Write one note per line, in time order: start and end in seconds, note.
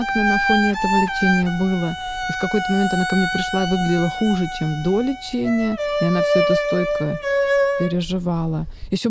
0.00 0.72 G5
0.74 1.07 A5
1.07 1.44 G5
1.46 5.43 F#5
5.43 5.77 E5
5.77 7.22 D5
7.22 7.94 C#5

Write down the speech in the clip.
акне на фоне этого лечения было. И в какой-то момент она ко мне пришла и выглядела хуже, чем до лечения, и она все это стойко переживала. Еще